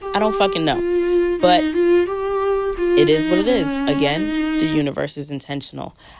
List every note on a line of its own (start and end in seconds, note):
0.01 0.70 G4
0.73 1.39 F4
1.39 1.73 D#4
1.73 2.06 F4
2.06 2.75 G4
2.77 3.10 F4
3.10 3.45 D#4
3.45 4.12 C#4
4.12 4.81 D#4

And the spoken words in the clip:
I don't fucking know. But it is what it is. Again, the universe is intentional.